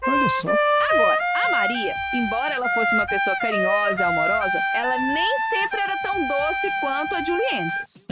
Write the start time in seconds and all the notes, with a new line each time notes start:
0.02 C5
0.46 D5
0.87 D#5
1.19 F5
1.74 G5
2.63 F5
3.07 G5
3.40 F5
3.51 D#5
3.97 F5
4.40 G5
4.82 A5
5.70 G5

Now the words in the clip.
Olha só. Agora, a Maria, embora ela fosse uma pessoa carinhosa e amorosa, ela nem sempre era tão doce quanto a Julie Andrews.